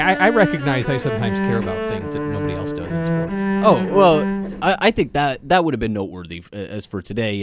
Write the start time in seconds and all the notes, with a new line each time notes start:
0.00 D4
0.60 C#4
0.83 B3
1.02 A3
1.20 G3
1.64 A3
2.01 D3
2.89 E3
3.28 G3
3.69 F#3
3.88 D3
4.10 G3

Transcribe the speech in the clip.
I, I recognize I sometimes care about things that nobody else does in sports. Oh well, I, I think that that would have been noteworthy f- as for today.